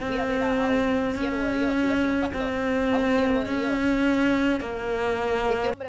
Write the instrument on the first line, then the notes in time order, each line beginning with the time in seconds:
cello
0.00 C4
1.15 C#4
2.33 C4
3.46 C#4
4.60 A#3